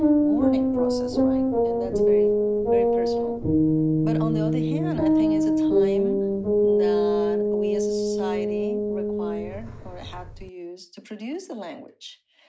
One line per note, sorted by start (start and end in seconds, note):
0.00 0.38 D4
0.40 0.74 C4
0.74 1.12 B3
1.15 1.52 C4
1.52 1.90 A#3
1.92 2.65 G#3
2.65 3.41 A#3
3.44 4.96 D#3
4.97 5.70 D#4
5.70 6.43 G3
6.43 9.47 G#3